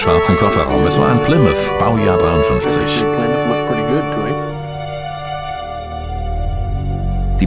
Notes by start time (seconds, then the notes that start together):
0.00 A3 A4 C#5 E5
0.38 G4
0.66 D3 F#4 A4 D5
1.31 G3 G4 B4
1.66 F#4
1.94 A3 E4 A4 C#5
2.62 D3 F#4 D5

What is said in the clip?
schwarzen Kofferraum. Es war ein Plymouth, Baujahr 53. Die